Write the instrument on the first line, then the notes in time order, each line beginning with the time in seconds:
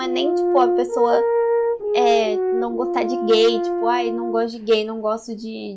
horn
0.00 F4
0.88 A#4
1.80 G#4
2.22 F#4
2.69 F4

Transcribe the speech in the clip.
é nem, tipo, a pessoa é, não gostar de gay, tipo, ai, não gosto de gay, não gosto de,